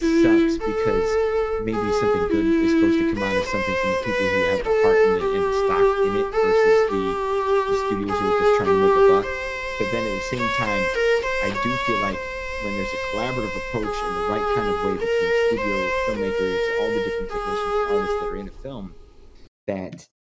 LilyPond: \new Staff \with { instrumentName = "viola" } { \time 4/4 \tempo 4 = 104 e'4 a'2 gis'4 | e'4. b'8 c''4 b'4 | a'4 g'2 a'4 | g'2 gis'4 g'4 |
c''2 cis''8 c''8 ais'8 c''8 | cis''4 c''2. | gis'2 ais'4 c''4 | ais'2 gis'2 | }